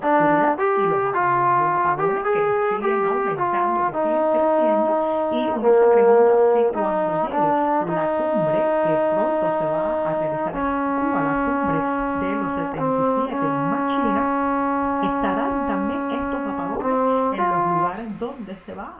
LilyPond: \new Staff \with { instrumentName = "trombone" } { \time 4/4 \tempo 4 = 107 d'4 g'4 f'4. g'8 | gis'4 g'4 f'4 dis'4~ | dis'2 ais2 | dis'4 d'4 dis'2~ |
dis'2~ dis'8. cis'4~ cis'16~ | cis'2~ cis'8. c'4 cis'16~ | cis'1~ | cis'2 c'4 f'4 | }